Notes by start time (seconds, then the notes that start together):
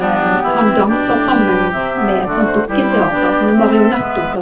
0.00 G3 B3 D4 G4
0.22 F#3
0.42 E3 E4
0.64 C4
0.85 B2 D4 G4 D5
1.06 A2
1.28 G2 B4
1.72 C3 C4 E5
1.94 B3
2.22 D3 A3 F#4 D5
2.46 C5
2.67 G3 E4 G4 B4
2.88 C5
3.08 B3 D4 D5
3.52 C4 E5
3.73 A4
3.95 G#3 B3 B4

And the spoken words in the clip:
eh, han danser sammen med et sånt dukketeater, sånne marionettdukker